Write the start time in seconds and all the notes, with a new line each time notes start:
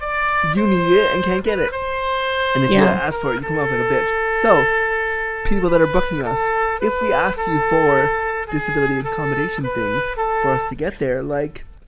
0.00 D5
0.56 C5
1.44 B4
1.71 C5
3.11 A#4
3.42 A4
5.67 B4
6.24 A4
6.80 B4
7.37 A4
8.47 G#4
9.03 A4
9.63 B4
10.16 A4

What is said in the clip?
you need it and can't get it. And if you ask for it, you come off like a bitch. So, people that are booking us, if we ask you for disability accommodation things for us to get there, like,